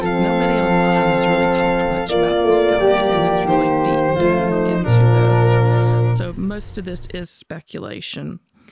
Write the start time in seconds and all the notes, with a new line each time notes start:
0.00 F3 C4 A4 F5
2.08 A#3 F4 D5
2.43 A3
2.79 G3 G4
3.14 F3
3.44 D#3 C5
4.15 F3 A3 F4
4.50 D#4
4.81 A#2 F3 D4 A#4